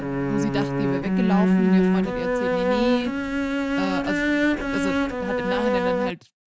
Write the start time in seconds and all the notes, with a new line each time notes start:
0.00 C#3
1.05 F#3
2.04 B3
3.05 C#4
4.05 D4
4.60 C#4
5.09 B3